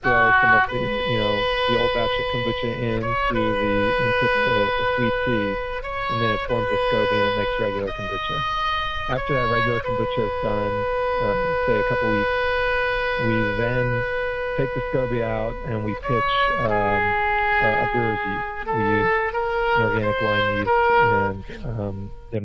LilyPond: \new Staff \with { instrumentName = "oboe" } { \time 4/4 \tempo 4 = 90 fis'4 b'2.~ | b'8 cis''8 b'2.~ | b'8. cis''4 b'2 dis''16~ | dis''4.~ dis''16 cis''4 b'4~ b'16~ |
b'1~ | b'1 | cis''4 gis'2. | a'4 ais'4 c''4 ais'4 | }